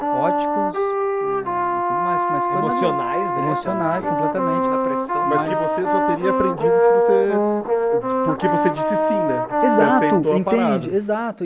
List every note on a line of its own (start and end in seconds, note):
0.00 0.73 D4
0.74 1.45 G4
1.45 3.64 F4
3.64 4.00 E4
4.01 4.35 D4
4.35 5.08 C4
5.08 5.44 F4
5.45 5.82 D#4
5.83 6.19 D4
6.20 6.57 C4
6.59 7.27 A#3
7.27 7.64 G#3
7.67 8.01 A#3
8.01 8.37 C4
8.40 8.75 D4
8.75 9.49 D#4
9.50 10.23 D4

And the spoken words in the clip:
Óticos é, e tudo mais. Mas foi uma- Emocionais, né? Emocionais, também. completamente. Pô, imagina a pressão. Mas, Mas- que você só teria aprendido se você. Porque você disse sim, né? Exato, parada. entende? Exato.